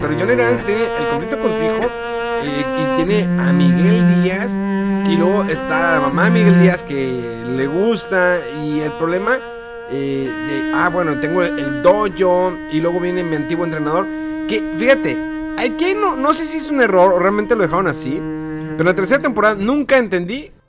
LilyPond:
\new Staff \with { instrumentName = "cello" } { \time 4/4 \tempo 4 = 98 ais,4 ais4 a4 ais4 | c'4 f2 g4~ | g4 c'4 f4 ais4~ | ais1~ |
ais8. dis'4 d'2 dis'16~ | dis'1~ | dis'1~ | dis'4 dis2. | }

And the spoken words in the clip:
pero Johnny Lawrence tiene el conflicto con su hijo eh, y tiene a Miguel Díaz y luego está la mamá de Miguel Díaz que le gusta y el problema eh, de, ah, bueno, tengo el dojo y luego viene mi antiguo entrenador, que fíjate, aquí no, no sé si es un error o realmente lo dejaron así, pero en la tercera temporada nunca entendí